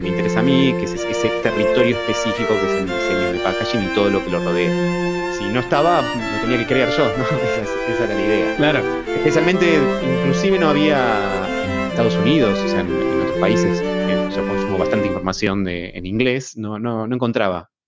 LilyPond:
<<
  \new Staff \with { instrumentName = "violin" } { \time 4/4 \tempo 4 = 126 c''2 d''4 c''4 | d''4 e''4 f''4 g''4~ | g''4 a''2. | ais''4 a''8 g''8 f''4 e''8 f''8 |
g''2. f''4 | e''4 d''2 e''4 | f''8 e''8 d''2 c''4~ | c''4 d''4 b'4 c''4 | }
  \new Staff \with { instrumentName = "violin" } { \time 4/4 a'2 ais'4 c''4 | ais'2 c''4 d''4 | c''1 | d''4 e''4 d''4 c''4 |
b'4 c''4 g'4 a'8 b'8 | c''2 b'4 c''4~ | c''2 b'4 g'4 | a'2 g'2 | }
  \new Staff \with { instrumentName = "viola" } { \time 4/4 f'1~ | f'4 g'4 f'2 | e'4 f'2.~ | f'4 e'4 a'2 |
g'8 f'8 e'4 d'8 e'8 f'4 | g'4 a'4 g'2 | c'4 a'4 g'8 f'8 e'4 | f'4 d'2 dis'4 | }
  \new Staff \with { instrumentName = "cello" } { \time 4/4 f2 ais4 a4 | ais4 a8 g8 a4 ais4 | c'4 f2 f'4 | d'4 cis'4 d'4 a4 |
e'4 a4 b4 a4 | g4 f4 g4 c'8 b8 | a8 g8 f4 g4 c4 | f4 fis4 g4 c4 | }
>>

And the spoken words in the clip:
me interesa a mí, que es ese territorio específico que es el diseño de packaging y todo lo que lo rodea. Si no estaba, lo tenía que crear yo, ¿no? Esa, era la idea. Claro. Especialmente, inclusive no había en Estados Unidos, o sea, en, otros países, que yo consumo bastante información de, en inglés, no, no, no encontraba